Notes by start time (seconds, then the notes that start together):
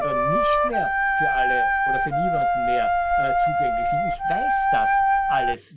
0.00 D5
0.71 G5
2.10 F5
4.18 G5